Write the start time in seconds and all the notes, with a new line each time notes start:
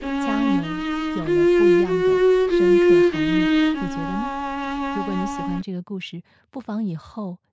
0.02 C#4
0.62 D#4
1.26 F4
1.86 F#4
2.49 F4
3.12 D#4
3.74 C#4